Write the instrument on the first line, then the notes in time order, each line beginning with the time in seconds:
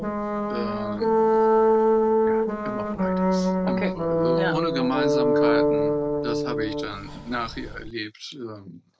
bassoon
0.00 G#3
0.98 A3
2.46 G#3
2.97 F#3
3.95 E3
4.90 D3